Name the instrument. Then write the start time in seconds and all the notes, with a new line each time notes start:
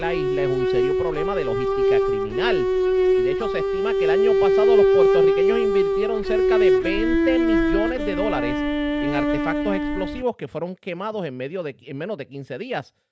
viola
0.00 F#4
1.14 G4
2.31 F#4
3.39 G4
6.24 F#4
6.82 E4
7.96 D4